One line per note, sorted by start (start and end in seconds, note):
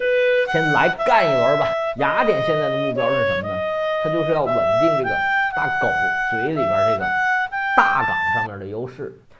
0.00 0.46 B4
0.46 0.96 F#5
0.97 1.95 E5
1.98 2.95 D#5
2.95 3.42 C#5
3.42 4.40 D#5
4.45 5.03 E5
5.03 5.51 G5
5.51 6.50 F#5
6.55 6.99 E5
6.99 7.48 F#5
7.50 7.98 G5
7.98 8.47 A5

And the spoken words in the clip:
先来干一轮吧。雅典现在的目标是什么呢？他就是要稳定这个大狗嘴里边这个大港上面的优势。